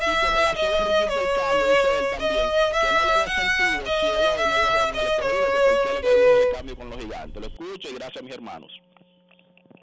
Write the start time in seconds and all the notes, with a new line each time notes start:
0.00 E5
0.56 D#5
1.08 C#5
2.19 D#5
2.73 E5
3.26 F#5
3.85 D#5
4.37 E5
4.94 D#5
5.21 C#5
6.02 B4